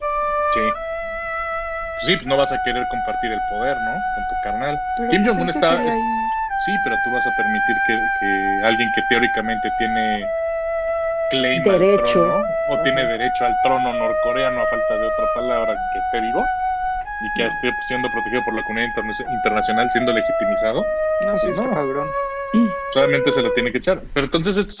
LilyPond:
\new Staff \with { instrumentName = "flute" } { \time 4/4 \tempo 4 = 81 d''4 e''2 fis''4~ | fis''2.~ fis''8. a''16~ | a''8. g''2.~ g''16~ | g''8. fis''4 e''2 d''16~ |
d''8. e''4 fis''4 dis''4~ dis''16~ | dis''8. e''8 fis''4.~ fis''16 gis''4~ | gis''2 fis''4 e''4 | dis''4 cis''2 b'4 | }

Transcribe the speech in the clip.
Sí. Pues sí, pues no vas a querer compartir el poder, ¿no? Con tu carnal. Pero Kim pues Jong-un está, ir. Sí, pero tú vas a permitir que, que alguien que teóricamente tiene claim al Derecho. trono o Ajá. tiene derecho al trono norcoreano a falta de otra palabra que esté vivo y que No. esté siendo protegido por la comunidad interna- internacional siendo legitimizado. No, sí, Pues está no. cabrón. Solamente se lo tiene que echar. Pero entonces esto es